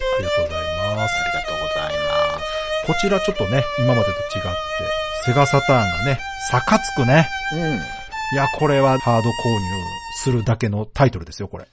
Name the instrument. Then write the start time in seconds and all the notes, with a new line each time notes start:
violin
0.00 C5
0.22 D5
0.50 D#5
0.96 F5
1.44 D#5
1.89 D5
2.38 D#5
2.85 F5
3.09 D#5
3.35 D5
4.29 D#5
5.21 F5
6.18 G5
8.11 A5
8.58 A#5